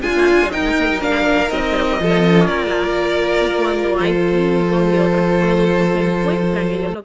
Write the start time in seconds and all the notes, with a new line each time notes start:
0.00 D4 F4 G#5
0.51 D#4 A#4 G5
1.01 A#3 D4 F5
1.48 C4 D#4 D#5
1.99 F3 F4 A4
2.47 A#3 A#4 D5
3.98 F3 A4 C5